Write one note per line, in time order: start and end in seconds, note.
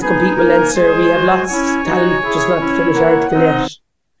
0.00 0.37 B3
0.00 0.74 D#4
0.00 0.36 G#4
0.00 2.93 G#5
0.36 0.74 A#3
0.36 0.72 A#4
0.74 1.47 G#3
0.74 1.11 G#4
0.74 1.47 C5
1.11 1.48 F#4
1.48 1.84 C#4
1.48 1.84 E4
1.48 3.30 C#5
1.84 2.21 D#4
1.84 2.21 F#4
2.22 2.58 E4
2.22 2.57 G#4
2.57 2.92 C#4
2.57 3.30 E4
2.92 3.28 A#3
2.92 3.67 F#5
3.30 3.68 C4
3.30 3.67 D#4
3.30 3.67 D#5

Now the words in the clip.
to compete with Leinster. We have lots of talent, but just not the finished article yet.